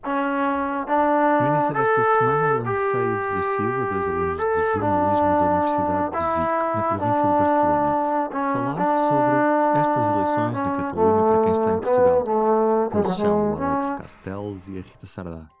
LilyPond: \new Staff \with { instrumentName = "trombone" } { \time 4/4 \tempo 4 = 137 cis'2 d'2 | a'2 g'2~ | g'2 a'4 d'4~ | d'2 e'2 |
d'2. cis'4 | d'1 | cis'4 a2 b4 | a4. gis16 fis16 gis4 cis'4 | }